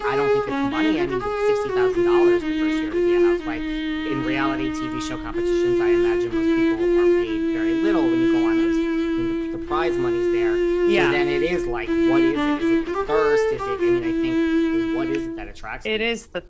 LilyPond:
\new Staff \with { instrumentName = "viola" } { \time 4/4 \tempo 4 = 124 gis'4 cis'8 dis'8 f'16 fis'16 gis'4 fis'8 | f'4 dis'4 f'4 dis'4~ | dis'2. f'4~ | f'4 e'4 f'4 e'4~ |
e'1 | f'1~ | f'8 e'4 d'8 e'8 f'16 g'16 a'4 | g'8 f'8 e'2. | }